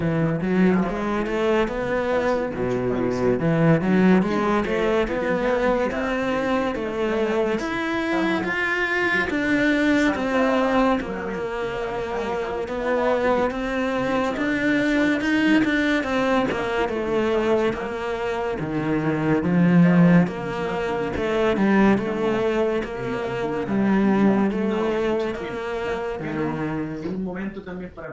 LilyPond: \new Staff \with { instrumentName = "cello" } { \time 4/4 \tempo 4 = 71 e8 fis8 gis8 a8 b4 b,4 | e8 fis8 gis8 a8 b4 c'4 | a4 e'4 f'4 d'4 | c'4 ais2 b4 |
c'4 d'4 dis'8 d'8 c'8 ais8 | a4 ais4 dis4 f4 | ais4 a8 g8 a4 ais4 | g4 a4 ais4 dis4 | }